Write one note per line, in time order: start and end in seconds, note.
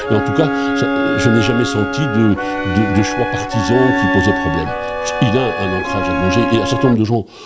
0.00 2.36 C#4
0.00 2.31 G#4
0.00 2.34 C#5
0.00 2.36 F5
2.34 3.48 D4
2.34 5.81 F#4
2.34 3.50 B4
2.34 2.93 F#5
2.93 3.50 G#5
3.48 4.63 C#4
3.48 4.66 C#5
3.48 4.65 A5
4.64 5.80 B3
4.64 5.81 D5
4.64 6.95 G#5
5.81 6.95 C#4
5.81 6.95 F4
5.81 6.95 C#5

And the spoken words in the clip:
Et en tout cas, je n'ai jamais senti de, choix partisans qui posaient problème. Il a un ancrage à gauche. Et un certain nombre de gens